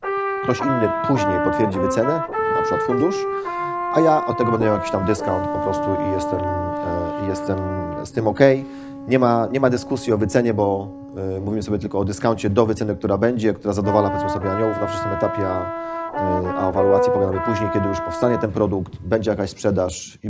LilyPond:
\new Staff \with { instrumentName = "trombone" } { \time 4/4 \tempo 4 = 104 g'4 e'4 d'4 c'8 e'8 | a'4 g'4 f'2 | e'4 d'2.~ | d'2 cis'2~ |
cis'1~ | cis'1 | d'4 e'2. | d'8 cis'8 b4 e'2 | }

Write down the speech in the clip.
ktoś inny później potwierdzi wycenę, na przykład fundusz, a ja od tego będę miał jakiś tam dyskount po prostu i jestem, e, jestem z tym ok. Nie ma, nie ma dyskusji o wycenie, bo e, mówimy sobie tylko o dyskauncie do wyceny, która będzie, która zadowala powiedzmy sobie aniołów na wczesnym etapie, a, e, a o ewaluacji pogadamy później, kiedy już powstanie ten produkt, będzie jakaś sprzedaż i